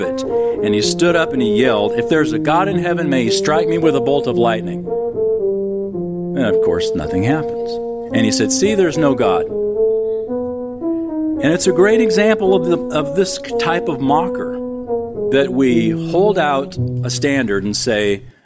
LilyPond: \new Staff \with { instrumentName = "tuba" } { \time 4/4 \tempo 4 = 111 c'8 ais8 gis8 f8 ais8 gis8 ais4 | dis4 f4 g8 a8 ais4 | f4 ais8 a8 g4 f4 | a4 ais2 c'4 |
cis'8 b8 a8 gis8 a4 b4 | e'8 dis'8 cis'8 b8 a4 b4 | cis'4 ais4 b4. ais8 | gis8 fis8 e4 fis4 b,4 | }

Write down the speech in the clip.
it. And he stood up and he yelled, If there's a God in heaven, may he strike me with a bolt of lightning. And of course, nothing happens. And he said, See, there's no God. And it's a great example of, the, of this type of mocker that we hold out a standard and say,